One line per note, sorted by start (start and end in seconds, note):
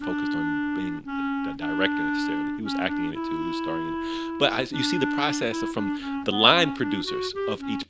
0.00 1.02 D4
1.04 1.56 C#4
1.58 2.62 D4
2.62 2.86 C#4
2.86 3.12 D4
3.12 4.68 E4
4.70 5.48 D4
5.48 5.74 E4
5.74 5.99 D4
5.99 6.25 C#4
6.28 6.51 B3
6.51 6.77 C#4
6.78 7.04 D4
7.04 7.30 F#4
7.33 7.57 G4
7.57 7.83 C#4